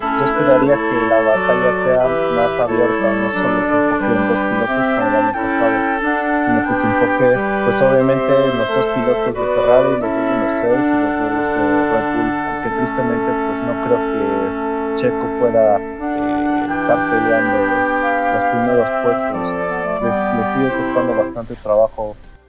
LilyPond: <<
  \new Staff \with { instrumentName = "flute" } { \time 4/4 \tempo 4 = 90 a'8 b'8 cis''4 d''4 e''4 | cis''4 d''4 b'4 e''8 a''8 | g''4 fis''4 g''2 | e''2 d''4 e''4 |
fis''2. e''4~ | e''1 | fis''4 g''2 f''4 | e''4 d''2 c''4 | }
  \new Staff \with { instrumentName = "oboe" } { \time 4/4 e'4 a'2 b'4 | a'2 g'2 | a'2 g'4 b'4 | c''2 b'4 a'4~ |
a'1~ | a'1~ | a'4 g'2.~ | g'4 a'4 g'2 | }
  \new Staff \with { instrumentName = "clarinet" } { \time 4/4 cis'8 d'8 e'4 fis'4 g'4 | e'4 d'2 c'8 d'8 | e'4 d'2 g'4~ | g'4 a'4 fis'4 e'4 |
d'2. cis'4~ | cis'1 | d'1 | c'4. b16 a16 b4 e'4 | }
  \new Staff \with { instrumentName = "bassoon" } { \time 4/4 a2 fis4 e4 | a8 g8 fis8 d8 g4 c'4 | cis'4 d'4 b4 g4 | c'4 a4 b4 cis'4 |
d'4 d2 a4~ | a1 | d'4 e4 b2 | c'4 f4 g4 c4 | }
>>